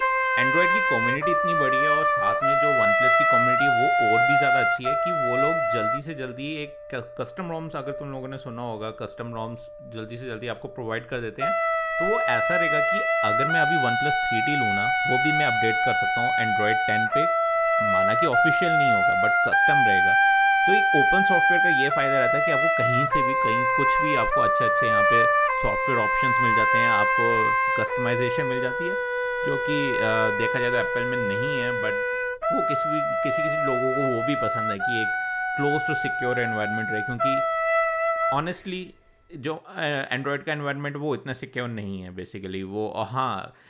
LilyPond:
\new Staff \with { instrumentName = "trumpet" } { \time 4/4 \tempo 4 = 50 c''4 d''4 e''4 f''4 | e''4 d''2.~ | d''4. e''4.~ e''16 fis''8.~ | fis''2~ fis''16 e''4 f''8.~ |
f''16 g''2 e''4 c''8.~ | c''16 d''4 c''2 b'8.~ | b'2. e''4~ | e''4 fis''2 e''4 | }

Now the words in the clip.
एंड्रॉयड की कम्युनिटी इतनी बड़ी है और साथ में जो वन प्लस की कम्युनिटी है, वो और भी ज़्यादा अच्छी है कि वो लोग जल्दी से जल्दी एक कस्टम रॉम्स अगर तुम लोगों ने सुना होगा कस्टम रॉम्स जल्दी से जल्दी आपको प्रोवाइड कर देते हैं तो वो ऐसा रहेगा कि अगर मैं अभी वन प्लस थ्री टी लूँ ना, वो भी मैं अपडेट कर सकता हूँ एंड्रॉयड टेन पे, माना कि ऑफिशियल नहीं होगा बट कस्टम रहेगा। तो एक ओपन सॉफ्टवेयर का ये फ़ायदा रहता है कि आपको कहीं से भी, कहीं कुछ भी आपको अच्छे अच्छे यहाँ पे सॉफ्टवेयर ऑप्शंस मिल जाते हैं, आपको कस्टमाइजेशन मिल जाती है। जो कि देखा जाए तो एप्पल में नहीं है बट वो किसी भी, किसी किसी लोगों को वो भी पसंद है कि एक क्लोज टू सिक्योर एनवायरनमेंट रहे, क्योंकि ऑनेस्टली जो एंड्रॉयड का एनवायरनमेंट वो इतना सिक्योर नहीं है बेसिकली वो हाँ